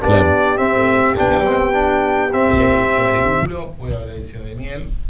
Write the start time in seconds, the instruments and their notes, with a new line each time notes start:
0.00 tuba B3, trombone D4, horn G4, trumpet D5
0.57 trombone C4, tuba C4, trumpet E5
1.15 tuba B3, trombone D4, trumpet G5
1.45 trombone C4
1.72 trombone D4
2.32 tuba C4, trombone C4, trumpet E5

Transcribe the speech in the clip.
Claro. Eh, se hierve, ahí hay adiciones de lúpulo, puede haber adiciones de miel,